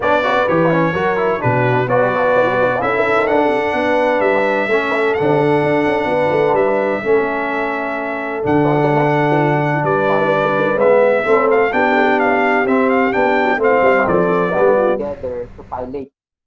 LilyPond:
<<
  \new Staff \with { instrumentName = "trumpet" } { \time 4/4 \tempo 4 = 128 d''4 cis''2 b'4 | d''2 e''4 fis''4~ | fis''4 e''2 fis''4~ | fis''2 e''2~ |
e''2 fis''2~ | fis''4 d''2 e''4~ | e''8 f''8 g''4 f''4 e''8 f''8 | g''4 f''4 d''2 | }
  \new Staff \with { instrumentName = "horn" } { \time 4/4 cis''8 b'4. ais'4 fis'4 | b'2 a'2 | b'2 a'2~ | a'4 b'2 a'4~ |
a'1~ | a'4 b'2. | a'4 g'2.~ | g'4 c''4 a'4 g'8 f'8 | }
  \new Staff \with { instrumentName = "trombone" } { \time 4/4 d'8 fis'8 g'8 cis'8 fis'8 e'8 d'4 | fis'2 e'4 d'4~ | d'2 cis'4 d'4~ | d'2. cis'4~ |
cis'2 d'2~ | d'2. b4 | c'4 d'2 c'4 | d'4 c'2 b4 | }
  \new Staff \with { instrumentName = "tuba" } { \time 4/4 b4 e4 fis4 b,4 | b2 cis'4 d'4 | b4 g4 a4 d4 | d'8 cis'8 b8 a8 g4 a4~ |
a2 d2~ | d4 g2 gis4 | a4 b2 c'4 | b4 a8 g8 f4 g4 | }
>>